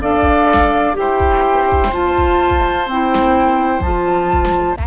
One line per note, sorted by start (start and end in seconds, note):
0.00 0.97 D4
0.00 0.93 A4
0.00 0.96 D5
0.00 0.96 F5
0.93 1.92 E4
0.93 1.88 G4
0.93 4.76 C5
0.93 1.93 G5
1.91 2.86 F4
1.91 2.88 A5
2.86 3.79 C4
2.86 3.82 E4
2.86 3.81 G5
3.79 4.74 F3
3.79 4.76 F4
3.79 4.76 A5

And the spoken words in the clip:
substrato. A grande especificidade enzima-substrato está